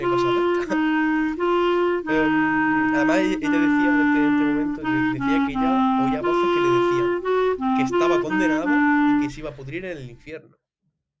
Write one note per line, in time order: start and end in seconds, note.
0.00 0.66 F4
0.66 1.35 D#4
1.36 2.03 F4
2.03 3.40 D#4
3.40 4.78 D4
4.81 5.15 D#4
5.16 5.50 C#4
5.51 6.20 C4
6.20 7.21 F4
7.21 7.56 F#4
7.56 7.89 C4
7.89 8.24 F4
8.26 8.61 D#4
8.61 9.30 D4